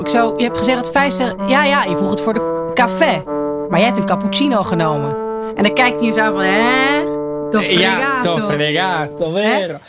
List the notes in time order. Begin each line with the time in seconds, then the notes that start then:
0.00 D3
0.46 E3
0.96 F#3
1.36 G3
1.83 D3
2.30 E3
2.77 F#3
3.24 D3
3.68 G3
4.63 A3
5.54 D3